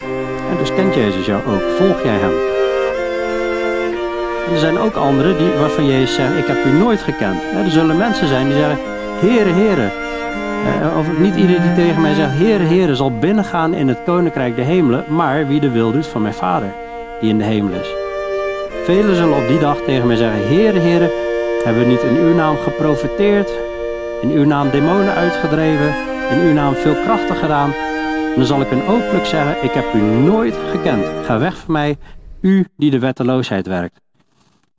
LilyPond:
<<
  \new Staff \with { instrumentName = "violin" } { \time 4/4 \tempo 4 = 61 c''4. d''8 dis''4 f''4 | d''4 dis''4 f''4 g''4~ | g''4 f''2 g''4~ | g''4 f''2.~ |
f''2 d''4 dis''4 | d''1~ | d''4 g''4 gis''8 g''8 f''4 | g''4 f''2 dis''4 | }
  \new Staff \with { instrumentName = "violin" } { \time 4/4 g'2 c''2 | ais'4 a'4 ais'2 | c''2 ais'2~ | ais'1~ |
ais'2. c''4 | ais'1~ | ais'4 d''4 c''4. ais'8~ | ais'4 c''4 ais'8 gis'8 g'4 | }
  \new Staff \with { instrumentName = "viola" } { \time 4/4 dis'4. f'8 g'4 f'4~ | f'4 dis'4 f'4 dis'4~ | dis'2 d'4 dis'4~ | dis'4 d'2.~ |
d'2 g'4 f'4~ | f'1~ | f'4 d'4 dis'4 f'4 | dis'2 d'4 ais4 | }
  \new Staff \with { instrumentName = "cello" } { \time 4/4 c4 c'4. ais8 a4 | ais4 c'4 d'4 dis'4 | c'4 gis4 ais8 gis8 dis8 f8 | g8 dis8 ais2.~ |
ais2. a4 | ais1~ | ais4 b4 c'4 d'4 | dis'4 gis4 ais4 dis4 | }
>>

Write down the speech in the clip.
En dus kent Jezus jou ook. Volg jij hem? En er zijn ook anderen die, waarvan Jezus zegt, ik heb u nooit gekend. Er zullen mensen zijn die zeggen, heren, heren. Eh, of niet ieder die tegen mij zegt, heren, heren, zal binnengaan in het koninkrijk de hemelen, maar wie de wil doet van mijn vader, die in de hemel is. Velen zullen op die dag tegen mij zeggen, heren, heren, hebben we niet in uw naam geprofiteerd, in uw naam demonen uitgedreven, in uw naam veel krachten gedaan. En dan zal ik hun openlijk zeggen, ik heb u nooit gekend. Ga weg van mij, u die de wetteloosheid werkt.